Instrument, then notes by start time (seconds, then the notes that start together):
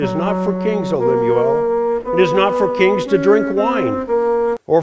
bassoon
0.00 F#3
0.98 A#3
2.04 B3
3.05 C#4
3.55 C4
4.07 A#3